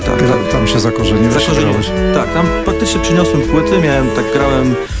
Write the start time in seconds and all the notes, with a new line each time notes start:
0.00 B3 F#4 B4 D5
0.42 G#3 E4
0.82 A3 A4 C#5
1.64 G#3
1.85 F#3 F#4 D5
2.22 G#3 E4 B4 E5
2.63 A3 A4 C#5
3.46 G#3 B4
3.86 A3 A4 C#5
4.07 G#3
4.29 A3
4.51 A#3
4.59 A3
4.66 A#3 G4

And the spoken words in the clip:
Tak, Gra, tak. Tam się zakorzeniłeś? Zakorzeniłem. Tak, tam praktycznie przyniosłem płyty, miałem, tak grałem,